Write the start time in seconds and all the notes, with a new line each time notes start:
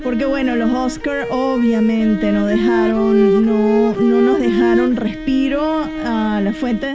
0.00 D#4
1.00 A#4
1.98 D#4
2.48 F4
2.94 G4
3.44 G#4
3.94 G4
4.40 F4
4.92 D#4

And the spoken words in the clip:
Porque bueno, los Oscar obviamente no dejaron, no, no nos dejaron respiro a la fuente.